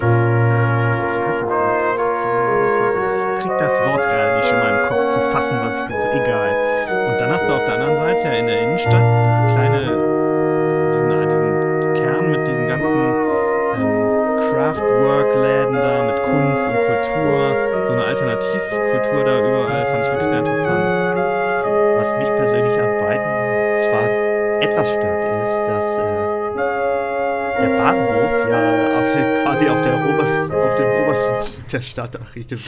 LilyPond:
<<
  \new Staff \with { instrumentName = "trumpet" } { \time 4/4 \tempo 4 = 61 ais'4. c''8 cis''4. dis''8 | f''4 fis''4 gis''4 fis''4 | f''2 dis''2~ | dis''1 |
f''2 dis''2 | f''8 fis''16 gis''16 fis''8 f''8 dis''2~ | dis''2. f''4~ | f''4 g''2 dis''4 | }
  \new Staff \with { instrumentName = "horn" } { \time 4/4 f'2 ais'4. c''8 | cis''2 b'4 ais'4~ | ais'4. gis'8 fis'2~ | fis'4 ais'4 gis'8 ais'8 c''4 |
cis''2. c''4 | cis''2. c''4~ | c''2. cis''4~ | cis''2 c''8 ais'8 c''4 | }
  \new Staff \with { instrumentName = "trombone" } { \time 4/4 cis'4. dis'8 f'4 fis'4 | gis'4 cis'4 dis'2~ | dis'4 d'4 ais2~ | ais4 fis'8 f'8 dis'4 gis'4~ |
gis'4 ais'2 gis'4~ | gis'1~ | gis'1 | ais'2 gis'8 g'8 gis'4 | }
  \new Staff \with { instrumentName = "tuba" } { \time 4/4 ais,4 ais4. gis8 fis4 | cis'8 b8 ais4 gis4 fis8 gis8 | ais4 ais,4 dis2~ | dis4 dis'8 cis'8 c'4 gis4 |
cis'8 c'8 ais8 gis8 fis4 gis4 | cis8 dis8 f8 fis8 gis2~ | gis2. cis'4 | c'8 ais8 dis'4 dis4 gis4 | }
>>